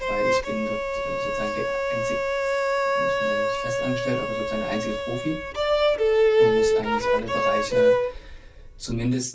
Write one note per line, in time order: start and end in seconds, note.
0.00 0.43 C5
0.43 5.54 C#5
5.55 5.97 D5
5.97 6.83 A4
6.83 7.01 A#4
7.01 7.22 B4
7.27 7.70 C#5
7.70 8.13 B4